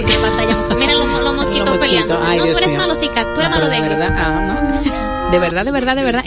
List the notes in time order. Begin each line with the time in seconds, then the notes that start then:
0.00 D3 F4 A4 D5
0.69 A#3 A#4
1.38 A3 C5
2.05 A#3 A#4 D5
2.77 A#2
3.43 D#3 D#4 G5
4.16 D#4
4.50 D4
4.84 C4 D#5 G#5
5.18 F4